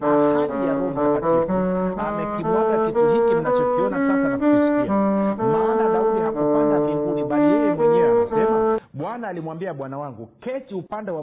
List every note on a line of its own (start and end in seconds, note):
0.00 0.47 D3
0.47 0.94 C#3
0.94 1.19 D3
1.21 1.45 E3
1.47 1.95 F#3
1.95 2.42 G#3
2.42 2.90 A3
2.93 3.42 A#3
3.43 3.90 B3
3.90 4.38 C#4
4.39 4.87 D4
4.87 5.36 G3
5.37 6.33 A3
6.33 7.29 D3
7.29 7.77 D4
7.77 8.26 A#3
8.29 8.78 A3